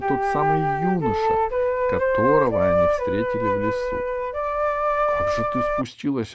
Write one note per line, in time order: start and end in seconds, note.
0.00 1.00 G4
1.00 1.50 A4
1.50 1.99 B4
1.99 2.48 C5
2.50 2.98 D5
2.98 4.33 B4
4.33 5.82 D5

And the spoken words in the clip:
тот самый юноша, которого они встретили в лесу.— Как же ты спустилась